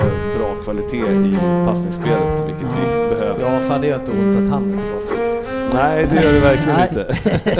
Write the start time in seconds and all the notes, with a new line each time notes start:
0.00 G#3
1.04 G3
1.35 F3
2.04 D#3
2.73 A#3
3.41 C4
4.08 G3
4.76 G#3
5.13 A#3
5.45 C4
6.14 D4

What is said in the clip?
bra kvalitet i passningsspelet, vilket Ja. vi behöver. Ja, fan det gör inte ont att han är tillbaks. Nej, det gör det verkligen inte.